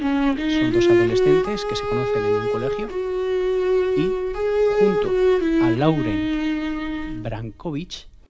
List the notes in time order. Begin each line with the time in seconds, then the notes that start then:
0.00 C#4
0.36 D#4
0.72 F4
1.08 F#4
1.44 G#4
2.89 F#4
4.34 G#4
5.04 F#4
5.41 E4
5.78 D#4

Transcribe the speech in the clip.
Son dos adolescentes que se conocen en un colegio y junto a Laurent Brankovic,